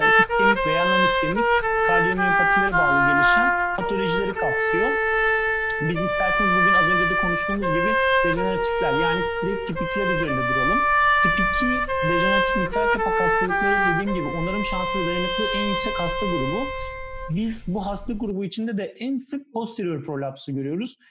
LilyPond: \new Staff \with { instrumentName = "oboe" } { \time 4/4 \tempo 4 = 111 a'8 ais'8 c''4. ais'8 a'4 | g'4 f'2 ais'4 | a'2. d''4~ | d''2 c''4. ais'8~ |
ais'2 c''4 d''4~ | d''2 c''4. ais'8 | a'4 g'4 c''2~ | c''1 | }